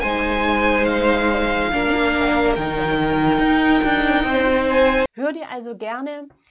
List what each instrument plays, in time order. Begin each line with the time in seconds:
0.00 cello G#3, viola D#4, violin C5 G#5
0.84 violin F5
1.72 cello A#3, viola D4, violin A#4
2.55 cello D#3, viola D#4, violin G5
3.38 cello D#4
3.83 cello D4
4.23 cello C4, violin C5
4.70 violin G#5